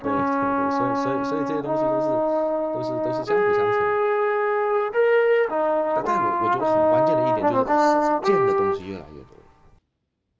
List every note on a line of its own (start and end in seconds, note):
0.00 1.64 C#4
1.64 3.27 D#4
3.27 4.92 G#4
4.93 5.48 A#4
5.49 6.04 D#4
6.06 6.59 F4
6.59 7.41 D#4
7.41 7.51 D4
7.51 7.65 C4
7.67 8.22 D4
8.23 8.78 G4